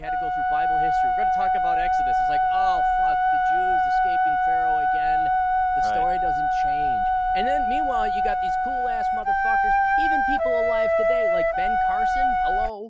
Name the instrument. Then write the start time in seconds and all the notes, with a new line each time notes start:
flute
0.00 F#5
9.24 G5
10.38 E5
11.52 F#5